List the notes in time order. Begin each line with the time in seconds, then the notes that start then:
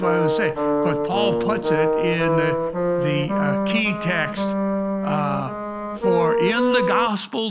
0.00 D#3
0.54 D3
1.10 A#2
1.62 D#3
2.17 E3
2.72 F3
3.27 G3
3.83 G#3
4.35 G3
5.44 G#3
6.00 A#3
6.53 B3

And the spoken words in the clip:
what I was saying, because Paul puts it in the, the uh, key text uh, for in the gospel,